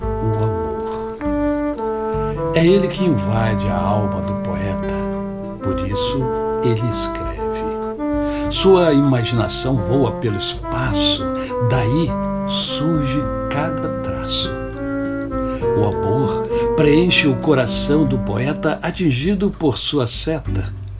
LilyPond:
\new Staff \with { instrumentName = "bassoon" } { \time 4/4 \tempo 4 = 102 a2 d'4 a4 | e8 f8 g2.~ | g4. c'8 b8 a4 e'8~ | e'8 a4 d'4 e'4 f'8~ |
f'8 f4 f'8 e'8 d'8 c'8 b8~ | b8 g4 c'2~ c'8~ | c'4 cis'4 c'8 ais8 a4 | ais4 fis4 g2 | }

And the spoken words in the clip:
o amor. É ele que invade a alma do poeta, por isso ele escreve. Sua imaginação voa pelo espaço, daí surge cada traço. O amor preenche o coração do poeta atingido por sua seta,